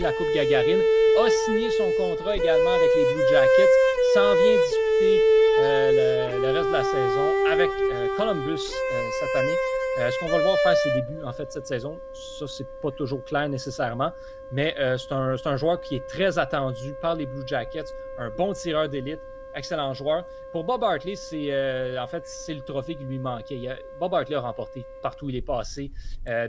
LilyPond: \new Staff \with { instrumentName = "violin" } { \time 4/4 \tempo 4 = 76 a'2. b'4 | c''4 b'4 a'2 | g'2. c''4~ | c''4 d''4 c''2~ |
c''1~ | c''1~ | c''1~ | c''1 | }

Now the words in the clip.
la Coupe Gagarine, a signé son contrat également avec les Blue Jackets, s'en vient disputer euh, le, reste de la saison avec Columbus cette année. Est-ce qu'on va le voir faire ses débuts en fait cette saison? Ça, c'est pas toujours clair nécessairement, mais c'est un, un, joueur qui est très attendu par les Blue Jackets, un bon tireur d'élite, excellent joueur. Pour Bob Hartley, c'est euh, en fait c'est le trophée qui lui manquait. Bob Hartley a remporté partout où il est passé. Euh,